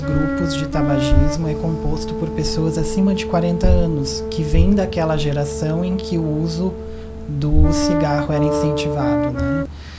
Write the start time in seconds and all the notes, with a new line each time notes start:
0.00 C#4
0.71 D4
1.38 A3
7.61 D4
8.29 D3
8.97 D4
9.32 C#4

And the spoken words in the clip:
grupos de tabagismo é composto por pessoas acima de 40 anos, que vêm daquela geração em que o uso do cigarro era incentivado, né?